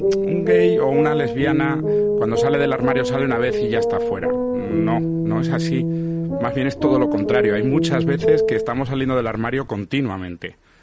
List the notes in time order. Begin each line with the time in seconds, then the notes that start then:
0.00 G3
0.45 A3
0.91 A#3
1.38 D#3
1.82 G#3
2.33 A#3
2.80 B3
3.28 A#3
3.46 G#3
3.72 A#3
4.21 B3
4.69 E3
6.29 C#4
6.80 D4
7.24 G#3
7.70 E3
8.21 A3